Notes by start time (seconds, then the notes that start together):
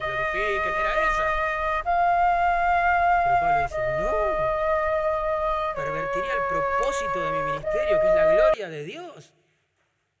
0.00 D#5
1.85 F5
3.70 D#5
5.74 C#5
7.62 D#5